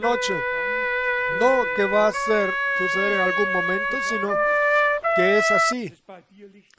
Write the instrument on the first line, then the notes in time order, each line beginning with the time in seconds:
trumpet
0.02 B4
2.13 C#5
4.28 D5
5.03 E5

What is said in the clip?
noche. No que va a ser suceder en algún momento, sino que es así.